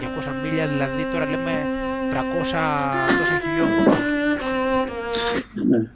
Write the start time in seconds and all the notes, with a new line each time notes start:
0.00 C4
2.92 F4
3.41 E4
3.90 D4
4.39 C4
4.87 A#3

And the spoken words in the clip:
200 μίλια δηλαδή τώρα λέμε 300 τόσα χιλιόμετρα. Ναι,